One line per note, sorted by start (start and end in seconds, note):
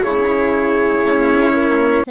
0.00 1.05 C#3
0.00 2.04 E4
0.00 1.53 G#4
0.00 2.04 C#5
1.05 2.04 C#4
1.53 2.04 A#4